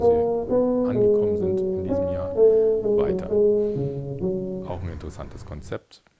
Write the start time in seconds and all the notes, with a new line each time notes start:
0.00 A#3
0.49 B3
0.93 G#3
1.39 F#3
1.88 C#4
2.35 A3
2.82 G#3
3.06 F#3
3.29 G#3
3.75 C#3
4.20 F#3